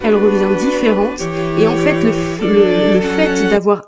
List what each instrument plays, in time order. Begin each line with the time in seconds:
0.00 cello B3, viola D4, violin F#4 B4
1.18 cello E3, viola E4, violin G4 C#5
2.38 cello F#3, viola D4, violin A4 D5
3.01 viola C#4, violin F#5